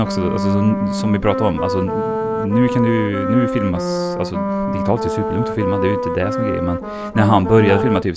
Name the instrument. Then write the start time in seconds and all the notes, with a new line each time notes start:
bassoon
0.03 G3
1.21 C4
1.55 B3
1.85 A3
2.49 B3
3.10 C4
3.72 F3
4.32 G3
4.94 A3
5.57 B3
6.19 C4
6.80 G#3
7.13 G3
7.43 A3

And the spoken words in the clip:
också, alltså, som, som vi pratade om. Alltså, nu kan du nu filmas, alltså digitalt är det superlugnt att filma, det är ju inte det som är grejen. Men när han började Nej. filma typ